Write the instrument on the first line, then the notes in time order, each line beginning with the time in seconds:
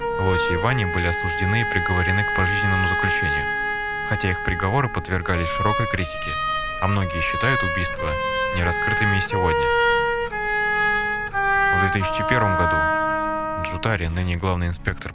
oboe
0.00 A#4
0.67 G#4
5.32 C#5
5.97 D#5
7.00 C#5
7.97 C5
8.62 G#4
9.30 A#4
10.30 G#4
11.32 G4
11.98 D#4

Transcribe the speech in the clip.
Лоти и Вани были осуждены и приговорены к пожизненному заключению, хотя их приговоры подвергались широкой критике, а многие считают убийства нераскрытыми и сегодня. В 2001 году Джутари, ныне главный инспектор